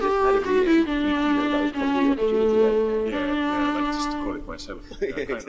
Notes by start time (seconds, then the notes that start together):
0.00 G4
0.44 F#4
0.66 E4
0.86 D4
1.74 C#4
2.17 A3
3.12 D4